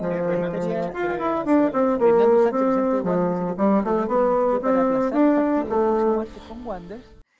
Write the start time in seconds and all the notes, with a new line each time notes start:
0.00 F3
0.93 F4
1.18 E4
1.44 D4
1.72 C4
1.98 A#3
2.50 C4
3.03 F3
3.57 G3
3.83 A3
4.07 B3
4.62 C4
5.12 D4
5.69 A3